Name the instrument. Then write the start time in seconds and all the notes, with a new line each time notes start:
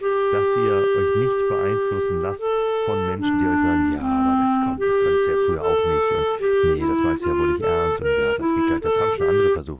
clarinet
0.00 G4
2.39 A4
3.19 D4
3.98 C4
4.77 G4
5.59 A4
6.39 G4
6.77 E4
7.19 F4
7.59 A4
8.00 A#4
8.39 E4
8.81 A4
9.17 G4